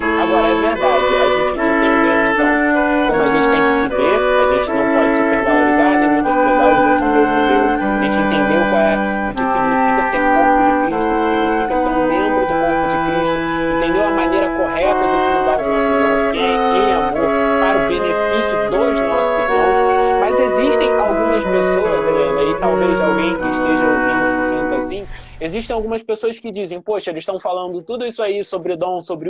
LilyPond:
<<
  \new Staff \with { instrumentName = "flute" } { \time 4/4 \tempo 4 = 77 cis''4 d''4 e''4 fis''4~ | fis''4 d''4 e''4 fis''4 | g''4 fis''4 g''2 | a''4 g''4 fis''4. g''8~ |
g''4 gis''2 fis''4 | e''4 fis''4 e''4 dis''4 | e''4 fis''4 dis''4 e''8 dis''8 | cis''2 b'2 | }
  \new Staff \with { instrumentName = "oboe" } { \time 4/4 a'4 b'4 a'4. b'8 | cis''4 b'4 a'2 | b'4 c''4 b'2 | g'2 c''4 b'4~ |
b'2. c''4 | cis''4 dis''4 cis''4 c''4 | cis''2 b'2~ | b'4 ais'4 fis'2 | }
  \new Staff \with { instrumentName = "clarinet" } { \time 4/4 e'4 fis'4 e'4 d'4 | cis'4 fis'4 e'4 d'4~ | d'1 | c'4 d'4 e'4 dis'4 |
e'2. fis'4 | gis'4 a'4 gis'2~ | gis'4 fis'2 e'8 fis'8 | gis'4 fis'8 e'8 dis'2 | }
  \new Staff \with { instrumentName = "bassoon" } { \time 4/4 a4 b4 cis'4 d'4 | ais4 b4 cis'4 d'4 | b4 a4 g2 | c'4 b4 a4 b4 |
e2 e'4 dis'4 | cis'4 c'4 cis'4 gis4 | cis'8 b8 ais4 b8 ais8 gis8 fis8 | e4 fis4 b,2 | }
>>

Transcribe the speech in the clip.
Agora, é verdade. A gente entendeu então como a gente tem que se ver, a gente não pode supervalorizar nem menosprezar os dons que Deus nos deu. A gente entendeu qual é o que significa ser corpo de Cristo, o que significa ser um membro do corpo de Cristo, entendeu a maneira correta de utilizar os nossos dons, que é em amor, para o benefício dos nossos irmãos. Mas existem algumas pessoas, Helena, e talvez alguém que esteja ouvindo se sinta assim, existem algumas pessoas que dizem, poxa, eles estão falando tudo isso aí sobre dom, sobre